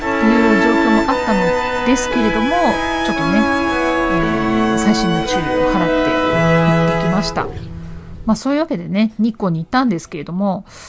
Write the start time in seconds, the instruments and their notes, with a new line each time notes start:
0.00 double bass C#4, cello E4, oboe A4, violin A5
1.05 cello B3, double bass D#4, oboe B4
2.09 cello E4, double bass E4, violin G#5
2.66 double bass D#4
3.14 double bass C#4, oboe C#5
3.68 double bass B3
4.21 double bass A3, violin F#5
5.24 double bass B3, cello D#4, oboe B4
5.77 violin E5
6.32 double bass E3, cello G#4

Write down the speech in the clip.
っていう状況もあったのですけれども、ちょっとね、えー、細心の注意を払って行ってきました。まあそういうわけでね、日光に行ったんですけれども、